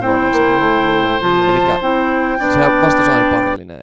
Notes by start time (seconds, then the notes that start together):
0.00 C4 E4 C5 G5
0.32 A#3
0.59 A3
1.20 F3 F4 A5
1.80 C4 E4 G5
2.38 B3 D4 D5